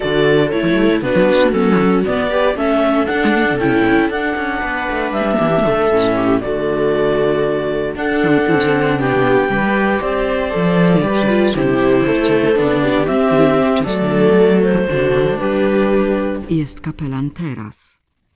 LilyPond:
<<
  \new Staff \with { instrumentName = "clarinet" } { \time 4/4 \tempo 4 = 117 d''4 cis''4 b'4 a'4 | d''4 e''4 fis''4 g''4 | fis''2 e''2~ | e''8 d''2. fis''8~ |
fis''4. g''2 d''8~ | d''2~ d''8 c''4.~ | c''8 d''4 e''4. d''4~ | d''8 c''4. b'2 | }
  \new Staff \with { instrumentName = "viola" } { \time 4/4 a'2 fis'2~ | fis'8 b'8 a'2.~ | a'4 b'4. g'8 a'4 | g'8 fis'2. a'8~ |
a'4. g'4 b'4 c''8~ | c''4. b'4 g'4 a'8~ | a'4 g'2 a'4~ | a'4 fis'4 g'2 | }
  \new Staff \with { instrumentName = "viola" } { \time 4/4 fis'4 e'4 d'4 cis'4 | b8 g'8 cis'4 d'4 e'4 | d'2.~ d'8 cis'8~ | cis'8 a2. d'8~ |
d'2~ d'8 g'4.~ | g'8 a'4 g'8 f'8 e'4.~ | e'8 d'4 c'4. a4~ | a4 d'2. | }
  \new Staff \with { instrumentName = "cello" } { \time 4/4 d4 a4 b4 fis4 | b4 a4 d'4 cis'4 | d'8 cis'8 b8 a8 g8 e8 a8 a,8~ | a,8 d2. d'8~ |
d'8 c'4 b4 g4 c'8~ | c'8 f4 g4 c4 a8~ | a8 b4 c'4. fis4~ | fis4 d4 g2 | }
>>